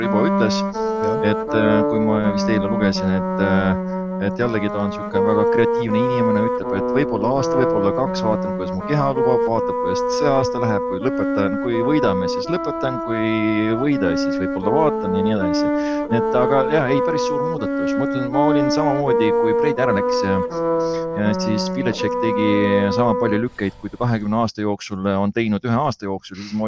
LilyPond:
\new Staff \with { instrumentName = "bassoon" } { \time 4/4 \tempo 4 = 82 g4 a4 d4 g4 | fis2 gis4 ais4 | b4 b,4 e4 fis4 | gis8 ais8 b2 cis'4 |
b4 e'2 cis'4 | a4 d'4 a4 b4 | cis'4 d'4 ais4 b4 | e4 fis4 b2 | }